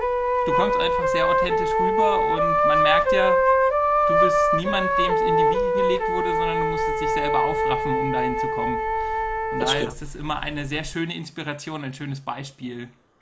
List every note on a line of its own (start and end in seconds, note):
0.00 1.01 B4
1.01 1.46 C5
1.48 2.36 A4
2.36 3.04 D5
3.05 3.70 C5
3.70 4.60 D5
4.64 5.08 C#5
5.08 5.53 A4
5.53 5.98 B4
5.99 9.94 A4